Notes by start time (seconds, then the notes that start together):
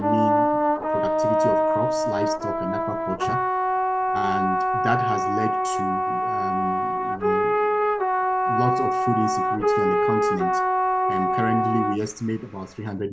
0.00 D4
0.82 D#4
2.39 E4
3.19 F#4
7.20 G#4
7.99 F#4
9.61 G#4
10.39 F#4